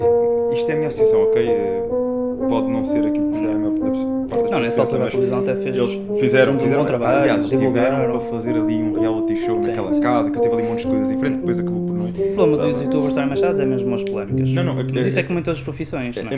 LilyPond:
\new Staff \with { instrumentName = "tuba" } { \time 4/4 \tempo 4 = 126 ais2 a4 ais4 | b4 c'4 d'4 dis'4 | c'4 ais4.~ ais16 g4~ g16~ | g8. gis4 ais4 dis'8 d'8 c'16~ |
c'8. ais4 dis'4 e'4 f'16~ | f'8. d'4 ais4 c'4~ c'16 | f4. g8 a8 b8 c'4 | g2 c2 | }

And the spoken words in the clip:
Isto é a minha associação, ok? Eh, pode não ser aquilo que será a maior parte das Não, nessa altura a televisão até fez eles fizeram, um fizeram bom trabalho, aliás, eles divulgaram. tiveram para fazer ali um reality show Sim, naquela sim. casa, que teve ali um monte de coisas em frente, depois acabou por noite. O problema dos youtubers estarem mais chatos é mesmo as polémicas. Não, não, Mas isso é como em todas as profissões, É, é é?